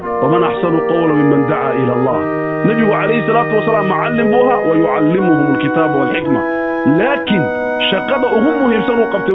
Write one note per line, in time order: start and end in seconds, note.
0.00 2.08 A#3
0.00 0.53 F4
0.00 4.14 A#4
0.00 2.05 D5
0.55 1.06 G4
1.06 2.10 G#4
2.05 4.15 D#3
2.05 5.16 D#5
2.12 4.15 G4
4.15 5.17 G#3
4.15 5.17 G#4
4.15 8.28 B4
5.17 6.21 D#4
5.17 6.20 F#4
5.17 6.22 F#5
6.22 7.25 E4
6.22 7.26 E4
6.22 7.26 G#5
7.26 8.27 B3
7.26 8.29 D#4
7.26 9.31 F#5
8.27 9.30 A#3
8.27 9.31 C#4
8.27 9.31 A#4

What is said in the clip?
waman axsanu qawla miman dacaa ila allah nebigu calayhi salaatu wasalaam macallim buu ahaa wa yucallimuhum alkitaaba walxikma laakiin shaqada ugu muhiimsan uu qabtay